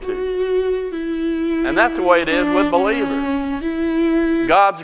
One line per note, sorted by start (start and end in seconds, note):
0.02 0.91 F#4
0.91 2.27 E4
2.29 2.73 D4
2.73 3.61 C#4
3.61 4.52 E4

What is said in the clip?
to you. And that's the way it is with believers. God's